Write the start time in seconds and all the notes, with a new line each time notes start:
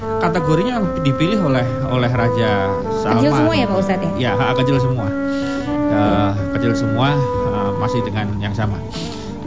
0.00 A3
0.35 B3
0.73 C4
2.13 B3
2.83 A3
3.51 G3
4.24 B3
4.96 C#4
5.64 D4
6.34 C#4
7.03 B3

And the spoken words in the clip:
kategorinya dipilih oleh oleh Raja Salman. Kecil semua ya Pak Ustadz ya? Ya, kecil semua uh, kecil semua uh, masih dengan yang sama.